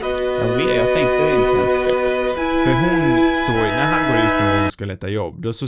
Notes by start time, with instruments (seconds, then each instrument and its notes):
0.00 cello B3, viola F#4, violin B4 D#5
2.36 viola E4, cello E4, violin G#5
3.52 cello D#4, viola B4, violin E5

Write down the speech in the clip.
Jag vet, jag tänkte inte ens på det faktiskt. För hon står, när han går ut någon gång och ska leta jobb, då så